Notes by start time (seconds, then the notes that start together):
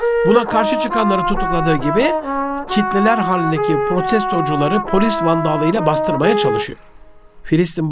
0.00 A#4
0.49 D#4
0.90 F4
1.35 F#4
1.80 E4
2.01 D#4
2.23 C#4
2.68 F#4
3.55 G#4
3.97 F#4
4.86 E4
5.78 D#4
6.21 G#4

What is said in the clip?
buna karşı çıkanları tutukladığı gibi kitleler halindeki protestocuları polis vandalıyla bastırmaya çalışıyor. Filistin